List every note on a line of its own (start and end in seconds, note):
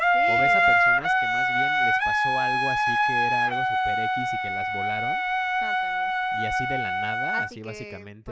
0.00 1.00 F5
1.03 2.00 F#5
2.00 3.50 G#5
3.50 7.50 F#5